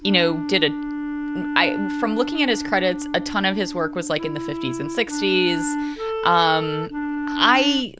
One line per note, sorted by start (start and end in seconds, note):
0.00 4.15 D4
4.15 5.06 E4
5.06 5.96 D4
5.96 6.88 A4
6.89 7.82 D4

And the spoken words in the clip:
you know, did a I from looking at his credits, a ton of his work was like in the 50s and 60s. Um I